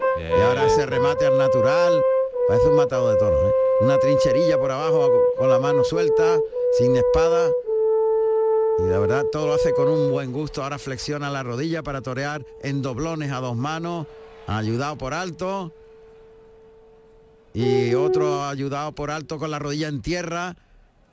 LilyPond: \new Staff \with { instrumentName = "horn" } { \time 4/4 \tempo 4 = 104 c''8 b'8 a'8 b'8 c''2 | b'4 c''2.~ | c''16 b'4 c''8 b'8 a'4 b'8.~ | b'4~ b'16 a'2~ a'8.~ |
a'16 b'4. a'2~ a'16~ | a'1~ | a'1~ | a'2~ a'8 g'8 fis'4 | }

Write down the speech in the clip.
Y ahora ese remate al natural. Parece un matado de toros. ¿eh? Una trincherilla por abajo con la mano suelta, sin espada. Y la verdad todo lo hace con un buen gusto. Ahora flexiona la rodilla para torear en doblones a dos manos. Ayudado por alto. Y otro ayudado por alto con la rodilla en tierra.